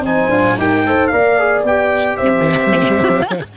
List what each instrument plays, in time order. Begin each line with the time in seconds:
0.00 tuba C4, trombone D#4, horn C5, trumpet G#5
0.28 tuba D4, trombone F4
0.57 tuba D#4, trombone G4, horn A#4, trumpet G5
0.85 trombone A4, horn C5
1.07 tuba A#3, trombone A#4, horn D5, trumpet F5
1.38 trombone G#4
1.63 tuba B3, trombone G4, trumpet G5
2.17 tuba C4, horn C5, trumpet E5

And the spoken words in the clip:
はい。ちって思いました。け ど